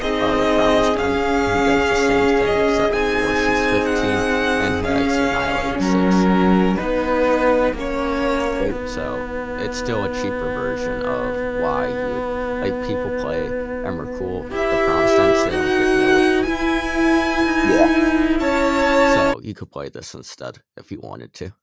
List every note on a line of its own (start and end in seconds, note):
0.00 0.95 C4
0.00 0.94 D#4
0.00 5.80 G#4
0.00 0.97 D#5
0.94 2.88 C#4
0.94 2.43 F5
2.45 2.92 D#5
2.92 4.84 C4
2.92 4.86 D#4
2.92 3.85 G#5
3.85 4.82 F#5
4.83 5.79 C#4
4.83 6.77 C#4
4.83 5.79 F5
5.79 6.76 F#3
5.79 6.76 A#4
5.79 14.50 F#5
6.76 7.72 B3
6.76 7.74 D#4
6.76 7.73 B4
7.72 8.69 A#3
7.72 8.72 C#4
7.79 8.71 C#5
8.70 14.51 B3
8.70 14.50 D#4
8.70 18.38 B4
14.50 15.48 E4
14.50 15.47 G4
14.50 15.50 E5
15.49 16.46 D#4
15.49 16.46 F#4
15.49 16.42 F#5
16.42 19.34 E4
16.42 17.44 E4
16.42 18.36 G#5
17.44 18.39 D#4
18.39 19.34 C#4
18.39 19.34 C#5
18.39 19.34 A5